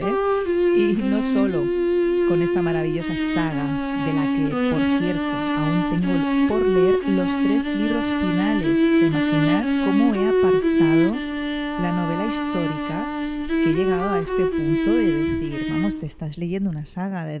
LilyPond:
\new Staff \with { instrumentName = "viola" } { \time 4/4 \tempo 4 = 120 g'4 f'4 c'4 f'4~ | f'2 dis'4 cis'4~ | cis'4 b8 cis'8 d'2 | cis'4 fis'4 cis'4~ cis'16 d'8.~ |
d'4~ d'16 e'4 d'4 cis'8.~ | cis'16 fis'4 e'4 d'4.~ d'16~ | d'2. e'8 fis'8 | g'8 fis'8 e'2 dis'4 | }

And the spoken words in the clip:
¿eh? Y no solo con esta maravillosa saga, de la que, por cierto, aún tengo por leer los tres libros finales. O sea, imaginad cómo he apartado la novela histórica que he llegado a este punto de decir, vamos, te estás leyendo una saga de